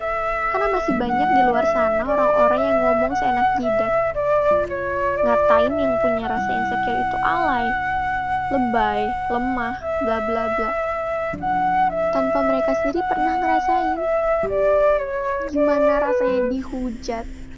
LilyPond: \new Staff \with { instrumentName = "flute" } { \time 4/4 \tempo 4 = 116 e''2 fis''4 e''4 | d''4 e''4 fis''4 e''4 | d''4 cis''4 d''4 e''4 | fis''1~ |
fis''2. e''4~ | e''2 fis''4 e''4~ | e''4 fis''2 e''4 | d''4 cis''4 d''4 b'4 | }